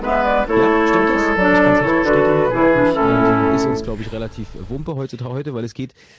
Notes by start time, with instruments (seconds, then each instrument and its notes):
0.00 bassoon G#3, clarinet B3, oboe B4, flute E5
0.24 flute D5
0.47 bassoon A3, clarinet E4, oboe A4, flute C#5
1.13 bassoon G#3
1.36 bassoon F#3, clarinet D4, flute D5
1.81 bassoon E3, clarinet E4, flute C#5
2.03 bassoon D3, clarinet F#4, flute B4
2.49 bassoon E3, clarinet E4, oboe G#4
2.73 clarinet D4
2.91 bassoon A2, clarinet C#4, oboe E4, flute A4